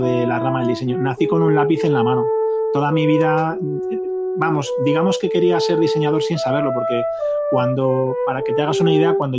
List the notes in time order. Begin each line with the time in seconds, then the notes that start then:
0.00 E4
0.86 F#4
1.17 G#4
1.73 A4
2.88 B4
3.49 F#4
4.63 B4
5.21 A4
6.34 E5
7.20 D5
7.80 C5
8.06 B4
8.37 A4
8.65 G4